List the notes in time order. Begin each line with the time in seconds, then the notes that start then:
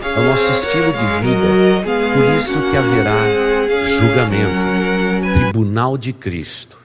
0.00 C#4 G#4 C#5 F5
0.31 C4
0.62 A#3 A#4 F#5
0.93 G#3 G#4 F5
1.20 F#3 F#4 A#4 D#5
1.83 G#3 B3 G#4 F5
2.46 A#3 C#4 F#4 F#5
3.05 G#3 C4 G#4
3.68 C#4 F5
4.29 F#3 A#4 F#5
5.22 B4 G#5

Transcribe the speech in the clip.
É o nosso estilo de vida. Por isso que haverá julgamento tribunal de Cristo.